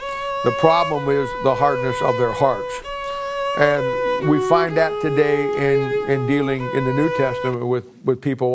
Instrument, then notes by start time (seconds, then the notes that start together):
violin
0.00 C#5
0.94 B4
2.84 C#5
3.77 B4
4.21 F#4
4.69 G#4
6.59 B4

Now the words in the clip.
The problem is the hardness of their hearts. And we find that today in, in dealing in the New Testament with, with people